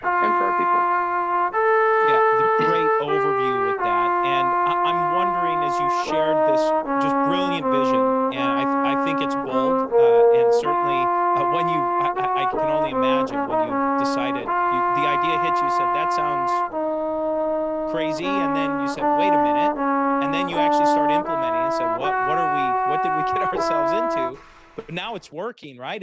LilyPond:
\new Staff \with { instrumentName = "trombone" } { \time 4/4 \tempo 4 = 79 f'2 a'2 | g'4 f'2. | dis'4 cis'4 c'4 cis'4~ | cis'8 c'8 ais4 f'2 |
fis'8 dis'8 c'8 cis'16 dis'16 cis'4 f'4~ | f'2 dis'2 | cis'4 d'4 cis'4 d'4 | e'4 fis'2 e'4 | }